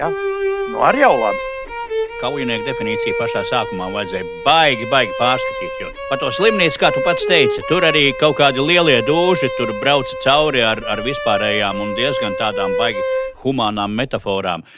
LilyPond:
\new Staff \with { instrumentName = "violin" } { \time 4/4 \tempo 4 = 144 g'2 c''2 | ais'8 a'8 ais'2.~ | ais'2.~ ais'16 c''8.~ | c''2~ c''16 cis''4.~ cis''16~ |
cis''16 c''4 gis'4 cis''4 c''8.~ | c''1~ | c''2 d''2 | c''2 b'4 c''4 | }